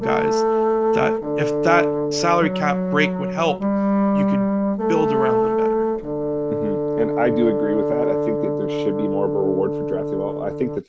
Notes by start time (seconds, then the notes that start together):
0.00 A3
1.21 D3
2.39 F#3
3.59 G3
4.77 A3
6.02 D3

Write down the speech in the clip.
guys that if that salary cap break would help, you could build around them better. Mm-hmm. And I do agree with that. I think that there should be more of a reward for drafting well. I think that